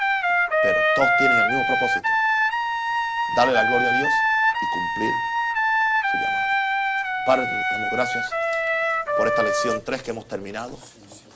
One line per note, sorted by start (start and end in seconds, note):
0.00 0.22 G5
0.22 0.47 F5
0.50 1.00 D#5
1.00 1.48 F5
1.48 1.99 G5
2.03 2.50 A5
2.50 3.51 A#5
3.53 4.03 G5
4.03 4.53 A5
4.54 5.55 A#5
5.55 6.03 A5
6.03 7.03 G5
7.03 8.29 F#5
8.30 9.06 E5
9.06 9.82 D5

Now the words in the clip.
pero todos tienen el mismo propósito. Darle la gloria a Dios y cumplir su llamado. Padre, te damos gracias por esta lección 3 que hemos terminado